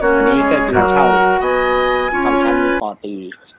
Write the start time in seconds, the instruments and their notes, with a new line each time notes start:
0.00 bassoon A#3, clarinet C#4, oboe F#4, flute C#5
0.35 bassoon G#3, oboe G#4
0.70 bassoon F#3, clarinet F#4, oboe A#4, flute F#5
1.40 bassoon B3, oboe D#5, flute G#5
2.10 bassoon C#4, clarinet F4, oboe C#5
2.46 oboe B4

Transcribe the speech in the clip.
อันนี้ก็คืคอรับเข้าเข้าชั้นปอตรี